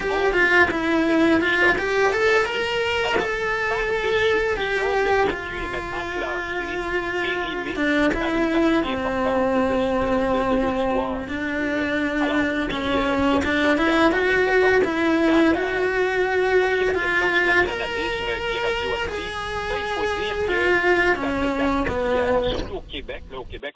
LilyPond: \new Staff \with { instrumentName = "cello" } { \time 4/4 \tempo 4 = 85 g'8 f'8 e'4 f'8 g'8 a'8 ais'8~ | ais'8 a'2 g'4 f'8~ | f'2. d'8 e'8~ | e'8 c'2.~ c'8 |
d'2 cis'4 d'8 e'8 | fis'4 e'4 fis'2 | f'4 ais'2 gis'4~ | gis'4 f'4 cis'4 b4 | }